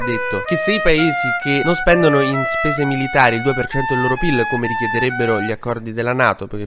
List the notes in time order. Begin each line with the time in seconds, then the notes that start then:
0.00 B4
0.45 D#5
0.97 F5
1.40 F#5
1.89 D5
2.32 E5
2.77 F#5
3.70 A5
4.15 G#5
4.62 A5
5.08 F#5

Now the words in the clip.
detto che se i paesi che non spendono in spese militari il 2% del loro PIL come richiederebbero gli accordi della Nato, perché